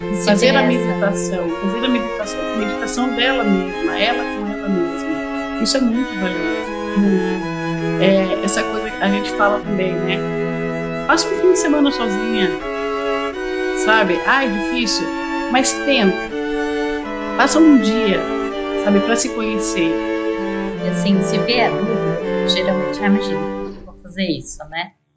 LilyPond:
<<
  \new Staff \with { instrumentName = "violin" } { \time 4/4 \tempo 4 = 81 c''2 cis''4 dis''8 f''16 fis''16 | f''4 gis''4 e''2 | fis''4 gis''2 fis''4~ | fis''4 e''2. |
fis''4 e''4 fis''4 gis''4 | a''4 g''4 fis''4 e''4~ | e''4 d''4 cis''2 | d''2 c''4 b'4 | }
  \new Staff \with { instrumentName = "violin" } { \time 4/4 a'2 ais'4 gis'4~ | gis'1 | b'4. a'8 b'8 gis'8 cis''4 | b'8 fis'8 gis'2 b'4~ |
b'4 cis''4 b'2 | cis''2 a'4 b'4 | a'8 g'4. a'2~ | a'8 g'8 fis'8 g'8 a'8 fis'8 g'4 | }
  \new Staff \with { instrumentName = "viola" } { \time 4/4 f'2. dis'4 | cis'4 dis'4 cis'2 | dis'4 e'2. | dis'4 b2 gis'4 |
fis'4 gis'4 fis'4 e'4~ | e'2 d'2 | cis'4 d'4 e'2 | a2 d'2 | }
  \new Staff \with { instrumentName = "cello" } { \time 4/4 f2 ais4 c'4 | cis'4 c'4 cis'2 | b8 a8 gis8 fis8 e4 a4 | b4 e2 e'4 |
dis'4 cis'4 dis'4 e'4 | cis'4 a4 d'4 gis4 | a4 ais4 a4. g8 | f8 e8 d8 e8 fis8 d8 g4 | }
>>